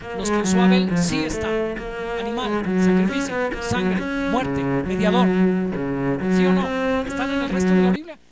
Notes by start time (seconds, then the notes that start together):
0.01 A#3
0.23 G#3
0.43 F#3
0.89 F3
1.08 D#3
1.32 A3
1.77 A#3
2.42 G#3
2.65 F#3
3.08 C#4
3.29 B3
3.53 A#3
3.75 F#3
3.98 C#4
4.41 C#3
4.84 F#3
5.75 C#3
6.20 F#3
6.61 C4
7.07 C#4
7.50 F#3